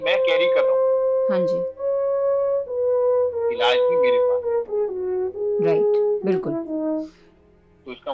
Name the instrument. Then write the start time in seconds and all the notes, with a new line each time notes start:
horn
0.00 C5
1.76 C#5
2.66 B4
3.32 A#4
3.54 B4
4.42 A#4
4.68 G#4
4.88 F#4
5.34 G#4
6.21 F#4
6.43 E4
6.65 D#4